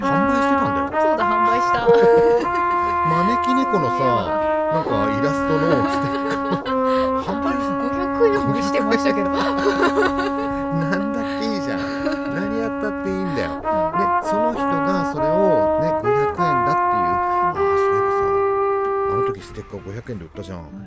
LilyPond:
\new Staff \with { instrumentName = "trombone" } { \time 4/4 \tempo 4 = 99 cis'4. dis'8 f'4 ais4 | f'2. dis'4 | cis'2. c'4 | cis'1~ |
cis'1~ | cis'2~ cis'8 dis'8 f'8 dis'8 | cis'4 dis'4. gis'8 f'4~ | f'4 g'2. | }